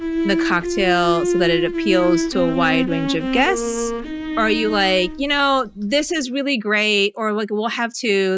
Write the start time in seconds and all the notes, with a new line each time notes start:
0.00 E4
0.62 F4
1.73 E4
2.32 C4
2.88 C#4
3.19 C4
3.45 A#3
4.04 D#4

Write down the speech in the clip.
the cocktail so that it appeals to a wide range of guests? Or are you like, you know, this is really great, or like, we'll have to,